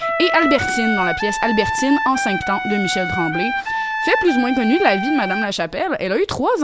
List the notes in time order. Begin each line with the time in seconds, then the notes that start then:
0.00 E5
0.58 F#5
1.18 A5
2.13 G5
2.41 F#5
3.32 G5
3.65 A5
4.26 G5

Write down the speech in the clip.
et Albertine dans la pièce Albertine en cinq temps de Michel Tremblay. Fait plus ou moins connu de la vie de Madame Lachapelle, elle a eu trois